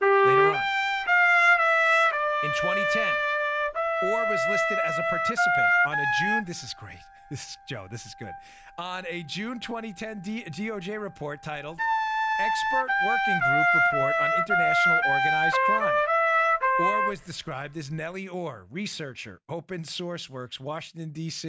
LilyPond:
\new Staff \with { instrumentName = "trumpet" } { \time 4/4 \tempo 4 = 112 g'4 g''4 f''4 e''4 | d''2. e''4~ | e''2 f''4 gis''4 | g''1~ |
g''1~ | g''2 a''2 | g''4 f''4 e''4 f''4 | g''4 c''8 d''8 e''4 c''4 | }